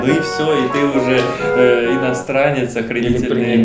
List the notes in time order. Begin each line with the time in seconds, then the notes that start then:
0.00 F#3 F#5
0.06 F#4 A#4
0.47 C#5
0.70 E4 G#4
0.91 B3 D#4 F#4 D#5
1.16 A#3 C#4
1.35 G#3 B3 G#4 F5
1.82 F#3 C#4 A#4 F#5